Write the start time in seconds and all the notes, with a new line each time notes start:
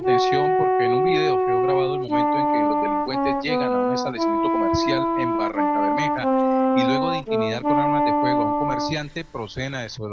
0.00 F#4
2.05 D4
3.08 C#4
3.44 B3
4.13 E4
5.51 D4
6.18 C4
7.23 A3
7.60 D4